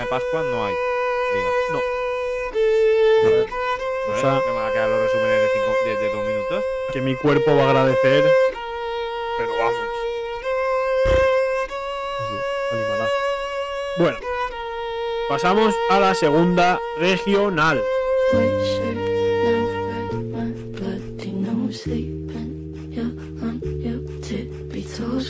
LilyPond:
\new Staff \with { instrumentName = "violin" } { \time 4/4 \tempo 4 = 95 b'1 | a'4. b'8 c''2~ | c''2.~ c''8 ais'8~ | ais'8 c''4 ais'2~ ais'8~ |
ais'8 c''2 cis''4.~ | cis''2~ cis''8 b'8 ais'4~ | ais'1 | c''2 ais'2 | }